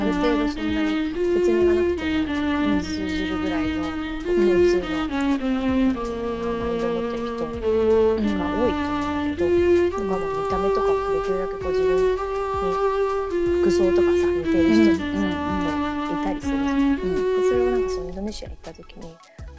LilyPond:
\new Staff \with { instrumentName = "viola" } { \time 4/4 \tempo 4 = 106 d'4 dis'4 f'4. dis'8 | d'4 dis'2~ dis'8 f'8~ | f'8 dis'8 cis'8 c'4 ais4.~ | ais4. a4 d'4.~ |
d'8 f'4 g'2~ g'8~ | g'8 fis'4 g'2 f'8~ | f'4. e'4 d'4.~ | d'4 cis'4 fis'2 | }